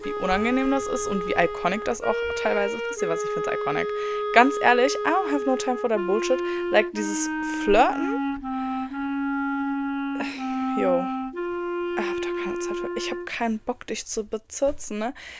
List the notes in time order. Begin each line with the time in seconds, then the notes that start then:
0.00 G#4
2.01 A#4
2.96 G#4
5.93 F4
6.92 D#4
7.88 C#4
8.41 C4
8.89 C#4
10.35 C4
11.33 F4